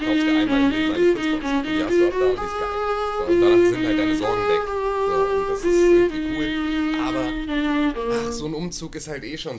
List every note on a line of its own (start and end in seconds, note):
0.00 0.47 D#4
0.47 0.70 C#4
0.71 0.94 D#4
0.95 1.16 F4
1.16 1.40 D#4
1.41 1.64 C#4
1.64 1.87 D#4
1.88 2.11 F4
2.11 2.35 F#4
2.37 3.27 G#4
3.27 3.73 F4
3.73 4.20 D#4
4.23 4.67 G#4
4.67 5.60 G4
5.63 6.09 F4
6.09 7.47 D#4
7.47 7.94 D4
7.95 8.42 A#3